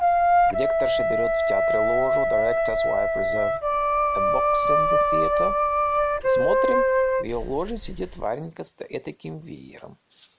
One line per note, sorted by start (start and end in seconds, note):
0.00 0.52 F5
0.52 3.61 E5
3.61 6.19 D5
6.23 7.26 C5